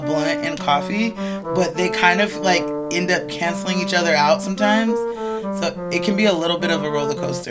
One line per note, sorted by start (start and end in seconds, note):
0.01 0.57 D4
0.57 1.14 F#3
1.15 1.42 G3
1.42 1.71 E3
1.73 2.29 A3
2.29 3.43 D3
3.43 4.55 G3
4.55 4.84 C4
4.85 5.14 A#3
5.14 5.41 A3
5.41 5.70 G3
5.74 6.58 F3
6.58 6.86 G3
6.86 7.15 A3
7.15 7.43 F3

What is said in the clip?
blunt and coffee, but they kind of like end up canceling each other out sometimes. So it can be a little bit of a roller coaster